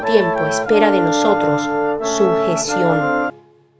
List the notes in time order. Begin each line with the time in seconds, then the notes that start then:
0.00 A3 E4 C#5 A5
0.34 G5
0.64 D4 A4 F5
1.35 D3
1.98 A3 C#4 E5
2.66 D4 F5
2.98 C4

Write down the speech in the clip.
tiempo espera de nosotros sujeción.